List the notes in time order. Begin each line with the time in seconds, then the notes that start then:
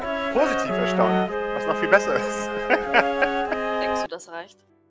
0.00 C#4 E4 C#5 E5
0.34 F#4 C5 D#5
0.65 F#3 G#4 C#5 E5
0.95 A4 D#5 F#5
1.26 G#3 G#4 C5 D#5
2.83 C#4 C#5 F5
3.15 F#5
3.45 C4 D#5 G#5